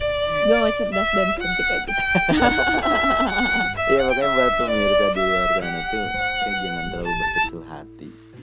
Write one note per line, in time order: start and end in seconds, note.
0.00 0.92 D5
0.92 1.38 E5
1.40 1.86 F#5
1.87 2.34 G5
2.36 2.81 F#5
2.81 3.27 E5
3.27 3.74 F#5
3.76 3.98 E5
3.98 4.09 F#5
4.09 4.21 G5
4.21 4.68 E5
4.68 5.15 D5
5.15 5.61 E5
5.61 7.01 F#5
7.04 7.49 A5